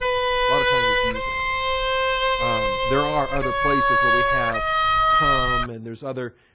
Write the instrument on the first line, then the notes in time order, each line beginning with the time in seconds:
oboe
0.01 B4
1.14 C5
3.40 C#5
4.53 D#5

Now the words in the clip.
A lot of times it's used that way. Um, there are other places where we have come, and there's other.